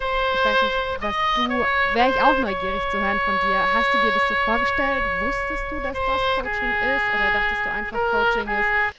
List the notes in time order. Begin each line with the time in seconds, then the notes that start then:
0.00 C5
1.01 D#5
1.49 C#5
1.97 C5
2.46 C#5
5.93 C5
6.44 G#4
7.94 A#4
8.46 G#4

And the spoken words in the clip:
ich weiß nicht, was du, wäre ich auch neugierig zu hören von dir. Hast du dir das so vorgestellt? Wusstest du, dass das Coaching ist? Oder dachtest du einfach, Coaching ist,